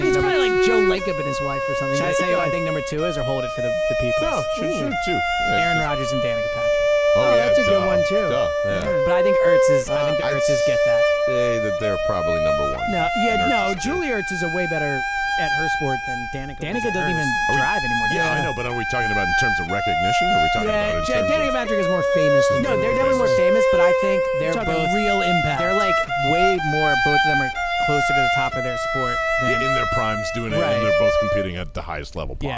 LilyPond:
\new Staff \with { instrumentName = "violin" } { \time 4/4 \tempo 4 = 61 fis'4 cis''2 dis''4~ | dis''4 f''4 d''2~ | d''4 c''4 d''2 | dis''4 f''4 g''2~ |
g''4 gis''2 g''4 | f''4 dis''4 cis''4 c''4~ | c''4 f''4 e''8 f''8 g''4 | f''4 e''2 d''4 | }